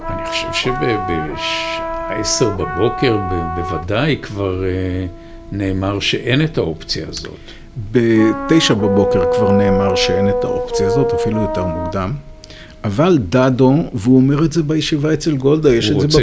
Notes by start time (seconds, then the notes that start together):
0.00 E4
0.66 F#4
1.30 E4
2.59 F#4
3.85 E4
8.14 C#4
8.79 B3
10.68 A#3
11.32 D#4